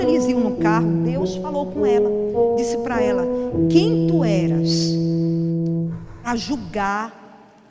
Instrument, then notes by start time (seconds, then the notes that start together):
tuba
0.00 B3
0.57 E3
1.17 F#3
1.76 G#3
2.34 A#3
2.94 B3
3.53 E3